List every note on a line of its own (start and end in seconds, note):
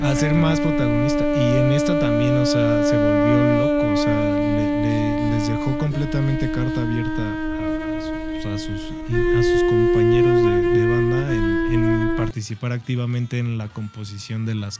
0.00 5.89 D4
5.92 9.11 D#4
9.11 11.25 F4
11.26 12.31 E4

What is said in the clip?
a ser más protagonista. Y en esta también, o sea, se volvió loco. O sea, le- le- les dejó completamente carta abierta a, a su- a sus, a sus compañeros de, de banda en, en participar activamente en la composición de las